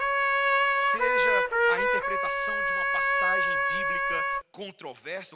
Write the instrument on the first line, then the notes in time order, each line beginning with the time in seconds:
trumpet
0.00 C#5
0.99 B4
1.51 A#4
1.76 B4
2.01 C#5